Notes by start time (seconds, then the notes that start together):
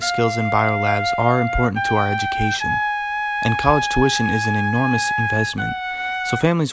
0.00 F5
1.75 G5
2.59 G#5
5.57 F#5